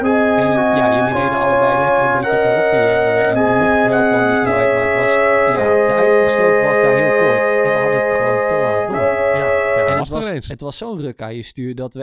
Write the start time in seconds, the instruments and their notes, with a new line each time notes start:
0.00 tuba C4, trombone G#4, horn D#5, trumpet G#5
0.56 trombone F#4
1.12 tuba C#4, trombone F4, horn C#5
2.22 trombone A#4, horn D#5, trumpet F#5
3.34 tuba C4, trombone G#4, trumpet G#5
3.91 trumpet F#5
4.46 tuba C#4, horn C#5, trumpet E5
5.55 tuba G#3, horn C5, trumpet D#5
8.90 tuba C#4, horn C#5, trumpet E5